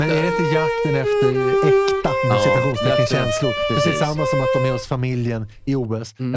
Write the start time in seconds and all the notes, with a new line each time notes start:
0.00 A#4
1.02 G#4
1.34 G4
2.05 C5
2.74 D5
3.09 D#5
3.42 D5
4.16 C5